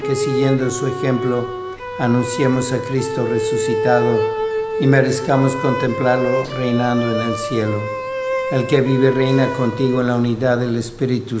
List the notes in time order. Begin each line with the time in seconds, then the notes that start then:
0.00 G#4
0.60 F#4
1.78 B4
2.96 A4
5.29 B4
5.88 C5
6.49 D5
7.64 C5
8.84 B4